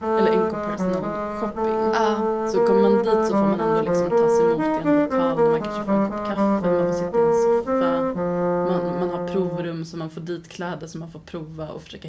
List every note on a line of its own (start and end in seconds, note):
0.01 0.51 A3
0.51 0.77 G#3
0.77 1.01 F#3
1.01 1.52 G#3
1.55 2.53 A3
2.53 3.04 A#3
3.05 3.30 A3
3.30 3.56 G3
3.58 3.83 A3
3.85 4.09 F3
4.09 4.56 A#3
4.56 4.82 D#4
4.83 5.08 D4
5.09 5.34 C4
5.35 5.59 A#3
5.59 5.84 G#3
5.85 6.09 G3
6.09 6.34 G#3
6.35 6.60 G3
6.61 7.11 F3
7.11 7.62 A#3
7.65 8.14 C4
8.14 9.66 F3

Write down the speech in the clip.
Eller NK Personal Shopping. Ja. Så kommer man dit så får man ändå liksom tas emot i en lokal där man kanske får en kopp kaffe, man får sitta i en soffa. Man, man har provrum så man får dit kläder så man får prova och försöka